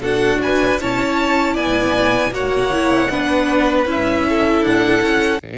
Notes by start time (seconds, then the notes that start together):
0.00 D4 F#4 A4 F#5
0.42 B4 G#5
0.80 C#4 E4 C#5 A5
1.53 B3 D5 G#5
2.31 A#3 F#4 C#5 F#5
2.72 E4
3.09 B3 D4 B4
3.85 C#4 E4 E5
4.29 A4
4.61 D4 F#5
5.01 C#4